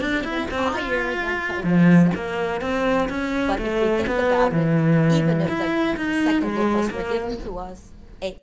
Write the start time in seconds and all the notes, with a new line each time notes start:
0.00 D4
0.24 E4
0.50 C4
0.72 F4
1.63 F3
2.15 A#3
2.61 C4
3.09 C#4
3.58 A3
4.06 B3
4.51 E3
5.48 E4
5.96 D#4
6.42 G#3
6.90 A#3